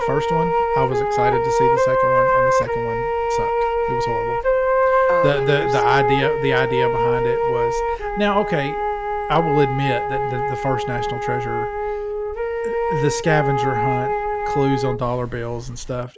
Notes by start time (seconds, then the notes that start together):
0.00 A#4
0.90 G#4
1.32 A#4
1.76 C5
2.66 A#4
4.43 C5
5.32 G#4
6.20 A#4
7.99 G#4
12.35 A#4
13.23 G#4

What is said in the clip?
first one. I was excited to see the second one, and the second one sucked. It was horrible. Oh, the the the idea the idea behind it was now okay. I will admit that the, the first National Treasure, uh, the scavenger hunt, clues on dollar bills and stuff.